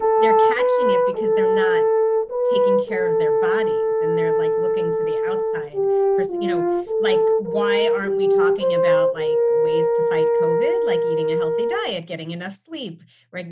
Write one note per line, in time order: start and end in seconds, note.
0.00 0.56 A4
0.56 1.13 B4
1.14 2.28 A4
2.29 2.86 B4
2.87 5.73 A4
5.73 6.28 G4
6.28 6.85 F4
6.86 7.44 A4
7.44 8.02 A#4
8.03 8.59 G4
8.59 9.16 C5
9.16 11.98 A#4